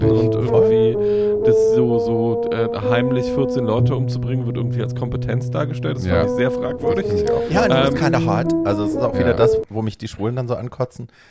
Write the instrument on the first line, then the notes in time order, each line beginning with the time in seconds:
tuba
0.00 A2
0.46 A3
0.92 G#3
1.41 A3
1.87 A#3
2.82 B3
3.76 B2
6.08 B3
6.82 A#3
7.02 G#3
7.25 A#3
7.52 B3
7.98 E3
8.44 E4
8.68 D#4
8.93 C#4
9.12 B3
9.37 A3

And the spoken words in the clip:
lassen und irgendwie das so, so äh, heimlich 14 Leute umzubringen, wird irgendwie als Kompetenz dargestellt. Das Ja. fand ich sehr Das fragwürdig. finde ich auch. Ja, und Ähm, das ist kinda hot. Also es ist auch wieder Ja. das, wo mich die Schwulen dann so ankotzen.